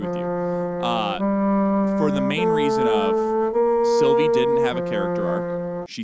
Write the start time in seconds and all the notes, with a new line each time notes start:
0.00 F3
1.18 G3
2.35 A3
3.52 A#3
4.71 F3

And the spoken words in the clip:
with you. Uh, for the main reason of Sylvie didn't have a character arc. She